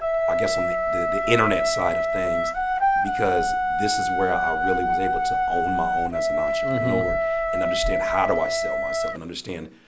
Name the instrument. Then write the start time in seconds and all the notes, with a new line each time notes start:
flute
0.00 E5
2.53 F#5
2.80 G5
3.05 F#5
6.11 E5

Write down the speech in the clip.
I guess, on the, the, the internet side of things, because this is where I really was able to own my own as an entrepreneur and understand how do I sell myself and understand